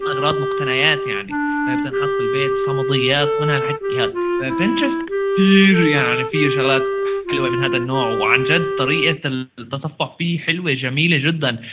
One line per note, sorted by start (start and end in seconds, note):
0.00 1.25 G4
1.28 1.89 D4
1.89 3.16 G4
3.16 3.79 A4
3.80 4.12 G4
4.12 4.43 F4
4.45 5.07 E4
5.07 5.70 G4
5.70 6.31 A4
6.31 7.24 G4
7.24 7.87 F4
7.90 9.17 G4